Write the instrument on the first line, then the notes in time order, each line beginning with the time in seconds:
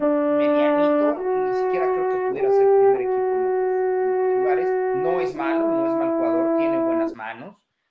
horn
0.00 D4
1.16 F#4
2.38 G4
2.96 F#4
5.34 E4